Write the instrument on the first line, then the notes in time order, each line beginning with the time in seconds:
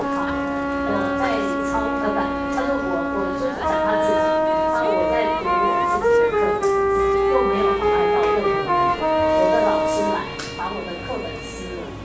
trombone
0.00 C#4
3.62 D#4
5.43 F4
6.01 A#4
6.31 G#4
6.60 G4
7.80 G#4
8.41 G4
8.67 F4
9.00 D#4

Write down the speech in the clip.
好，我在抄，呃不，他说我，我就讲他自己，他我在读我自己的课本，又没有妨碍到任何人，我的老师来把我的课本撕了，